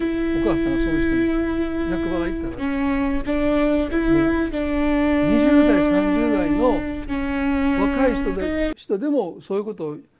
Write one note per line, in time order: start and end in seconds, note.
0.00 2.57 E4
2.57 3.22 C#4
3.26 3.90 D4
3.91 4.51 E4
4.51 7.07 D4
7.07 8.36 C#4
8.40 8.73 D#4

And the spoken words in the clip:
お母さんがその人に「厄払い行ったら?」って。も う20代30代の 若い人で人でもそういうことを